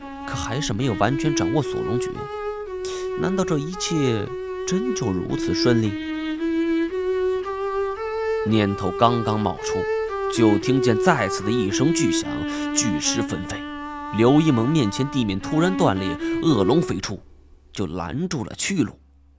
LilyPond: \new Staff \with { instrumentName = "viola" } { \time 4/4 \tempo 4 = 113 cis'4. dis'8 e'4 fis'4 | gis'4 fis'2 gis'4 | fis'2 e'4 dis'4 | e'4 fis'4 g'4 a'4 |
g'2 a'4 g'8 e'8 | fis'4 g'8 fis'8 e'4 d'4~ | d'8 cis'8 d'2.~ | d'4 cis'4 d'8 e'8 fis'4 | }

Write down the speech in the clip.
可还是没有完全掌握锁龙诀。难道这一切真就如此顺利？念头刚刚冒出，就听见再次的一声巨响，巨石纷飞，刘一萌面前地面突然断裂，恶龙飞出，就拦住了去路。